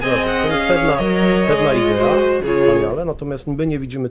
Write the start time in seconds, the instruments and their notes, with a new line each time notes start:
0.00 cello C4, viola G#4, violin D#5 G#5
0.26 violin F#5
0.49 cello C#4, violin F5
0.75 violin C#5
0.97 cello F#3, viola A#4, violin D#5
1.47 cello G#3, viola G#4
1.72 viola F4
1.95 viola F#4, violin C5
2.40 cello C#3, viola F4, violin G#4 C#5